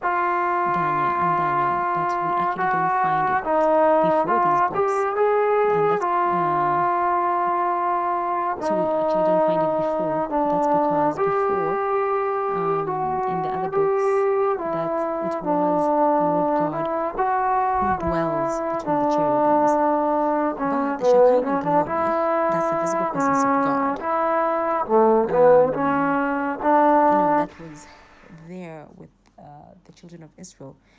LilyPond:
\new Staff \with { instrumentName = "trombone" } { \time 4/4 \tempo 4 = 70 f'2. fis'4 | dis'4 f'8 g'8 gis'4 f'4~ | f'2 dis'2 | d'4 g'2 fis'4 |
g'4 e'4 d'4. e'8 | fis'4 e'4 d'2 | cis'8 b8 cis'16 d'16 e'4. cis'4 | e'4 a8 b8 cis'4 d'4 | }